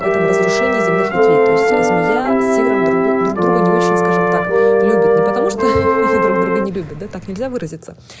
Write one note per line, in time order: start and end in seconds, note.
0.00 1.11 G3
0.00 1.11 G4
0.00 1.14 A#4
0.00 1.10 E5
1.10 1.69 A3
1.10 1.66 C4
1.10 2.23 A4
1.10 2.21 F5
1.67 2.24 B3
1.67 2.23 D4
2.23 3.35 C4
2.23 3.37 E4
2.23 3.34 G4
2.23 3.35 E5
3.34 4.46 F3
3.34 4.47 F4
3.34 4.45 A4
3.34 5.57 D5
4.47 5.54 G3
4.47 5.58 A#3
4.47 5.58 A#4
5.54 6.65 A3
5.54 6.71 C4
5.54 6.70 A4
5.54 6.68 C5